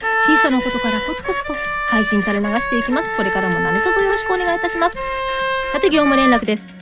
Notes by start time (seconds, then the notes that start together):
0.02 A4
0.49 B4
1.23 C#5
1.43 D5
2.42 C#5
2.90 A4
4.95 C5
5.92 D5